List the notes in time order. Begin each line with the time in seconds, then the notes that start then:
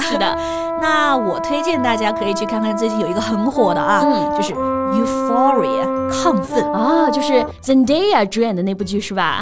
0.00 E4
3.51 D4
4.52 C4
6.49 D4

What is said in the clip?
是的。那我推荐大家可以去看看最近有一个很火的啊，嗯，就是 Euphoria，亢奋啊，就是 Zendaya 主演的那部剧是吧？